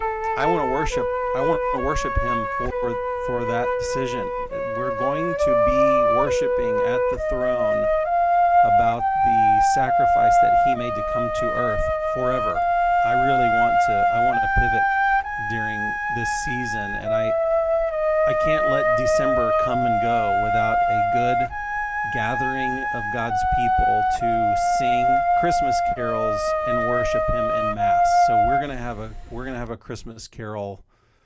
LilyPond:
\new Staff \with { instrumentName = "flute" } { \time 4/4 \tempo 4 = 67 a'4 b'4 cis''4 b'4~ | b'4 cis''4 d''4 b'4 | dis''4 f''4 g''4 f''4 | dis''2 f''2 |
g''4 gis''2 e''4 | dis''2 f''2 | gis''2 fis''4 f''4~ | f''4 dis''2 f''4 | }